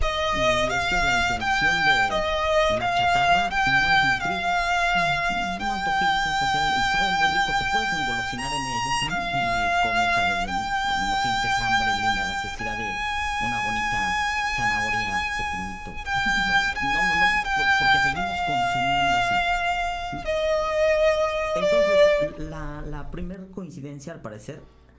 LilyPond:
\new Staff \with { instrumentName = "violin" } { \time 4/4 \tempo 4 = 86 dis''4 f''4 g''4 dis''4 | f''4 g''4 f''2 | g''1 | ais''4 f''2 g''4~ |
g''2 gis''2~ | gis''2. g''4 | gis''4 g''4 f''2~ | f''4 dis''2 d''4 | }